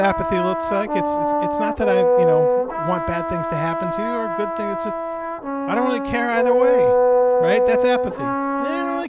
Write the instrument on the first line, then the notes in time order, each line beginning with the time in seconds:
trombone
0.00 E4
0.86 D4
1.77 B3
2.70 E4
5.42 C#4
6.32 B3
8.14 C#4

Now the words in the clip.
apathy looks like. It's it's it's not that I you know want bad things to happen to you or good things. It's just I don't really care either way. Right? That's apathy. I don't really